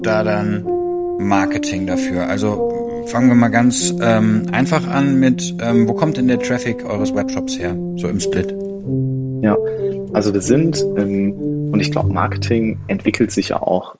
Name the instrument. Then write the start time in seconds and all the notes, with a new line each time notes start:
tuba
0.00 F3
0.65 F4
1.28 D4
1.87 C4
2.55 A#3
3.17 C4
3.79 F3
5.68 G3
6.31 B3
6.96 C4
7.59 F3
8.20 G3
8.85 C3
9.47 A3
9.77 G3
10.11 F#3
10.44 D3
10.74 G3
11.36 D3
11.99 G2